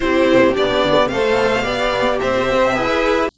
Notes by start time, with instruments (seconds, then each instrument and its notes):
0.00 cello C4, viola E4, violin G4 C5
0.53 cello B3, viola D4, violin D5
1.08 cello A3, viola A4, violin C5 F5
1.62 cello B3, viola G4, violin D5
2.20 cello C4, violin C5 E5
2.74 cello E4, viola G#4, violin B4